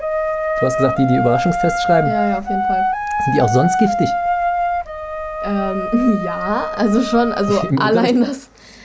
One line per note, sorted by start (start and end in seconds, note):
0.00 0.95 D#5
0.95 2.41 F5
2.44 2.92 F#5
2.92 3.40 G#5
3.40 3.87 F#5
3.87 4.83 F5
4.85 7.71 D#5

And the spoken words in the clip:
Du hast gesagt, die, die Überraschungstests schreiben. Ja, ja, auf jeden Fall. Sind die auch sonst giftig? Ähm, ja, also schon, also Im allein das